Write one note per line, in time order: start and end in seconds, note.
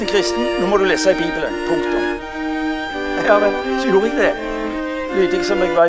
0.00 0.72 A#3
0.00 0.75 F4
0.00 0.75 D5
0.00 0.71 A#5
0.71 1.45 D#4
0.71 1.48 D#4
0.71 2.91 A#4
0.71 1.44 G5
1.46 2.17 D4
1.46 2.18 F4
1.46 1.82 A#5
1.84 2.20 G#5
2.17 2.89 D#4
2.17 2.90 D#4
2.17 5.08 G5
2.91 3.65 B3
2.91 3.61 D4
2.91 4.36 G4
3.61 3.97 C4
3.61 4.01 C4
4.02 4.35 A#3
4.02 4.35 D4
4.35 4.71 A3
4.35 5.07 D#4
4.35 5.45 C5
4.73 5.08 D#4
5.08 5.79 D4
5.08 5.79 F4
5.08 5.79 F5
5.48 5.79 B4